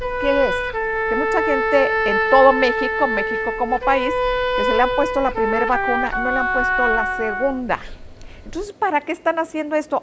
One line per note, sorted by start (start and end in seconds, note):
0.00 0.73 B4
0.73 3.80 A4
3.80 5.34 B4
5.34 5.71 A4
5.71 6.09 G4
6.10 7.64 F#4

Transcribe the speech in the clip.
¿qué es? Que mucha gente en todo México, México como país, que se le han puesto la primera vacuna, no le han puesto la segunda. Entonces, ¿para qué están haciendo esto?